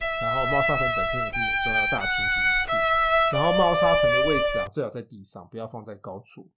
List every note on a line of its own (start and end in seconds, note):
0.01 1.32 E5
1.32 1.99 G5
2.00 2.67 F#5
2.68 3.32 E5
3.32 4.66 D5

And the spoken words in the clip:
然后猫砂盆本身也是每周要大清洗一次。然后猫砂盆的位置啊，最好在地上，不要放在高处。